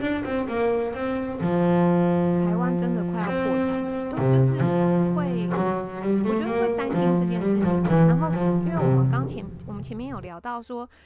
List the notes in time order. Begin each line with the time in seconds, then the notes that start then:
0.00 D4
0.24 C4
0.48 A#3
0.94 C4
1.40 F3
3.26 C4
4.18 C3
4.60 F3
5.56 F#3
6.01 G3
6.24 A3
6.45 A#3
6.93 F3
7.39 G3
7.63 F3
7.88 E3
8.33 F3
8.78 C3